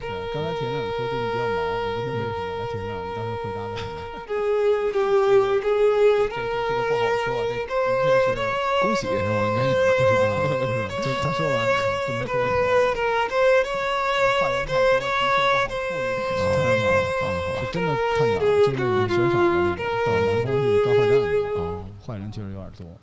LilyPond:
\new Staff \with { instrumentName = "violin" } { \time 4/4 \tempo 4 = 88 ais'1~ | ais'2~ ais'16 gis'4 g'8.~ | g'16 gis'4 ais'2 c''8.~ | c''16 cis''4 c''2~ c''8. |
cis''2 b'4 ais'8 c''8 | cis''4. c''8 cis''4 c''4~ | c''2 ais'4 gis'8 fis'8 | f'4 ais'4 gis'2 | }